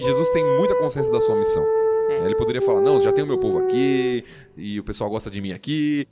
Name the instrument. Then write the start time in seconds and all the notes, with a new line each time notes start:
horn
0.00 B4
0.95 A4
2.57 G4
3.27 F#4